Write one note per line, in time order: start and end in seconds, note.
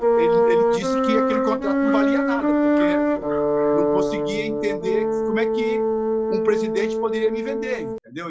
0.00 0.80 A#3
0.80 1.59 C4
1.59 2.39 C#4
2.40 3.20 D4
3.20 4.79 D3
4.79 7.98 A3